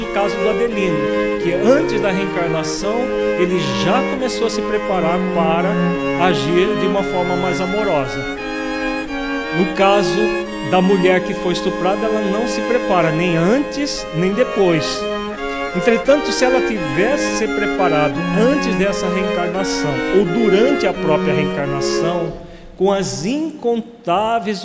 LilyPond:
<<
  \new Staff \with { instrumentName = "violin" } { \time 4/4 \tempo 4 = 86 cis''4 c''4 ais'2 | c''4 cis''4 c''2 | cis''4 dis''4 f''4. fis''8 | gis''4 g''4 gis''4 ais''4 |
gis''1 | dis''2 f''4 g''4 | gis''4 f''8 g''8 gis''4 dis''4 | fis''4 f''4 dis''4 cis''4 | }
  \new Staff \with { instrumentName = "violin" } { \time 4/4 f'8 g'8 gis'2 g'4 | gis'4 ais'4 gis'2~ | gis'1~ | gis'4 cis''2. |
c''1~ | c''8 cis''8 dis''4 cis''8 c''8 ais'4 | c''4 gis'4 cis''4 c''4 | ais'4 gis'4 ais'4 gis'4 | }
  \new Staff \with { instrumentName = "viola" } { \time 4/4 ais4 dis'4 f'4 dis'4~ | dis'1 | cis'4. c'8 cis'2 | dis'4 cis'8 dis'8 f'4 dis'8 cis'8 |
dis'1 | gis'2. g'8 f'8 | dis'4 cis'2 gis'4 | cis'8 dis'8 f'4 fis'4 f'4 | }
  \new Staff \with { instrumentName = "cello" } { \time 4/4 ais4 gis4 cis4 dis4 | gis4 g4 gis4 fis4 | f8 cis8 gis4 cis4 cis'4 | c'4 ais4 gis2~ |
gis1~ | gis8 ais8 c'8 gis8 cis'8 ais8 dis'8 cis'8 | c'8 gis8 cis'4 f8 fis8 gis4 | ais8 c'8 cis'4 fis4 gis4 | }
>>